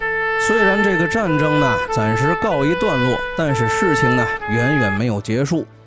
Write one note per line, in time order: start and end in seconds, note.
0.00 1.24 A4
1.25 1.88 B4
1.88 2.50 A4
2.50 3.43 B4
3.47 4.40 A4
4.40 5.00 G#4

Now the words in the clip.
虽然这个战争呢暂时告一段落，但是事情呢远远没有结束，